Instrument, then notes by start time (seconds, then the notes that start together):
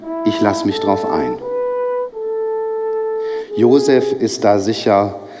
horn
0.01 E4
0.69 A4
1.40 B4
2.12 A4
3.47 G#4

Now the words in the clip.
ich lasse mich drauf ein. Josef ist da sicher